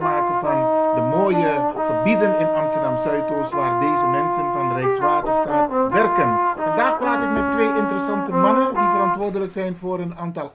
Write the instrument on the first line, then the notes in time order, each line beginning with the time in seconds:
trombone
0.00 F4
0.44 D#4
1.30 D4
1.76 D#4
3.51 F4
4.81 G4
5.01 F4
5.25 D#4
5.48 D4
5.69 C4
5.91 F4
6.57 D#4
7.02 C#4
8.30 C4
8.75 F4